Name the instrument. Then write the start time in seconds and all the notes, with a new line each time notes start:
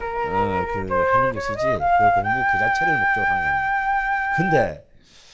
flute
0.00 A#4
0.89 C5
1.35 C#5
1.55 D#5
1.78 F5
2.22 G5